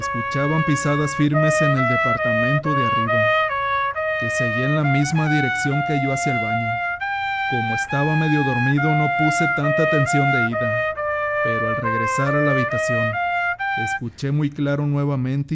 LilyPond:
\new Staff \with { instrumentName = "trumpet" } { \time 4/4 \tempo 4 = 137 cis''2. dis''4 | e''4 dis''4 cis''4 dis''4 | cis''4 dis''2 f''8 fis''16 gis''16 | fis''4 f''2. |
g''2 gis''2 | f''2 dis''4 f''4 | dis''4 d''2 c''4 | d''4 dis''4 f''4 g''4 | }